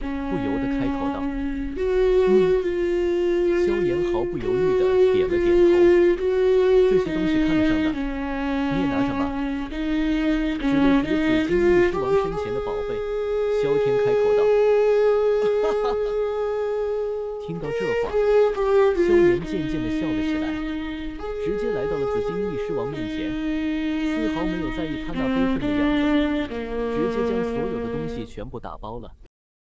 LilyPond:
\new Staff \with { instrumentName = "viola" } { \time 4/4 \tempo 4 = 68 cis'2 fis'4 f'4~ | f'4 fis'4 f'4 fis'4 | dis'4 cis'2 dis'4 | cis'8 dis'8 f'8 g'8 gis'2~ |
gis'1 | ais'8 gis'8 g'8 f'8 dis'2 | gis'2 dis'2~ | dis'8 c'8 d'4 ais2 | }